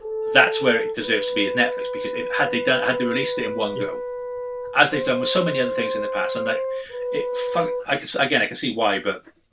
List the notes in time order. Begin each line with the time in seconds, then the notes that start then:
0.00 A4
1.00 B4
4.89 C5
6.89 B4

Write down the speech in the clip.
that's where it deserves to be as Netflix. Because if, had they done, had they released it in one go, as they've done with so many other things in the past, and like it, fuck, I can, again, I can see why, but